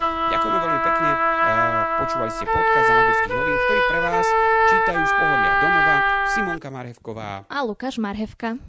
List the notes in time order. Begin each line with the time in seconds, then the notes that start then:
0.00 E4
2.46 A4
3.29 B4
4.11 A4
4.93 G4